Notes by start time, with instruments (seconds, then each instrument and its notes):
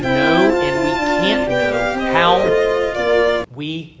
0.00 tuba C4, cello E4, horn C5, violin G5
0.48 tuba F4, cello F4, violin A5
0.74 tuba E4
0.97 tuba D4, horn D5
1.21 tuba C4
1.46 tuba B3, cello G4, violin G5
1.72 violin F5
1.93 tuba C4, horn C5, violin D#5
2.24 tuba A#3
2.44 tuba A3, cello F4
2.94 tuba A#3, horn A#4, violin D5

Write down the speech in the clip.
know and we can't know how we